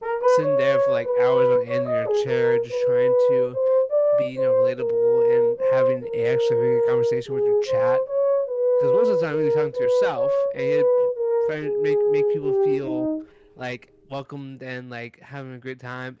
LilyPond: \new Staff \with { instrumentName = "horn" } { \time 4/4 \tempo 4 = 145 ais'8 b'8 cis''4. b'4. | cis''8 dis''8 gis'8 ais'4 b'4.~ | b'8 c''4 d''4 c''4 ais'8~ | ais'4. c''4 ais'4.~ |
ais'4. gis'4 c''4 cis''8~ | cis''8 b'2 ais'4 b'8~ | b'8 cis''4 b'4. ais'4 | gis'2 g'4 dis'4 | }